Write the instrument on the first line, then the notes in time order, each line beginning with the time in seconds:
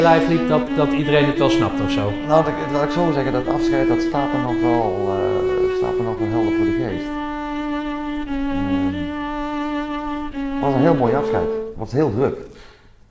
viola
0.00 C#4
0.31 B3
0.67 C#4
1.02 D4
1.35 E4
1.69 C#4
2.08 D4
3.45 E4
4.15 D4
4.47 E4
4.81 F#4
6.18 E4
6.90 D4
8.26 C#4
8.92 D4
10.33 C#4
11.03 A3